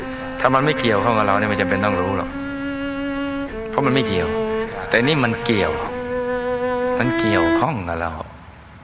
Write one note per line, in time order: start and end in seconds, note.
0.00 2.30 C4
2.30 3.48 C#4
3.50 4.68 A3
4.68 5.86 A#3
5.86 7.02 B3
7.02 7.61 E4